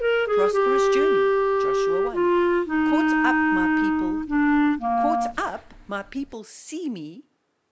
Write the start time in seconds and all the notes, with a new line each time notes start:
0.00 A#4
0.27 G#4
0.52 G4
2.12 F4
2.65 D#4
4.27 D4
4.78 A#3